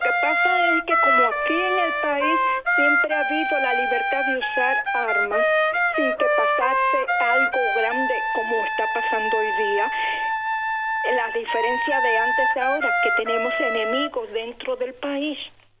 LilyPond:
\new Staff \with { instrumentName = "trumpet" } { \time 4/4 \tempo 4 = 136 f''2 e''4 d''4~ | d''4 c''4 f''4 g''4~ | g''2 gis''4 g''8 f''8 | dis''4 f''8 dis''8 d''4 c''4 |
f''4 g''4 a''2~ | a''1~ | a''2 ais''4 a''4~ | a''8 g''8 f''4 e''2 | }